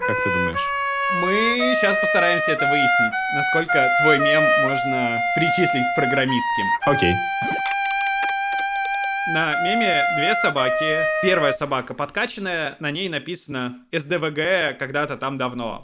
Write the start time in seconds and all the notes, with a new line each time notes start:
0.00 B4
0.53 C#5
1.59 D#5
2.58 F5
3.11 F#5
3.68 F5
4.18 D#5
4.68 F5
6.27 A#5
6.81 G5
9.50 F5
10.56 D#5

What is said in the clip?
Как ты думаешь? Мы сейчас постараемся это выяснить, насколько твой мем можно причислить к программистским. Окей. На меме две собаки. Первая собака подкачанная, на ней написано СДВГ когда-то там давно.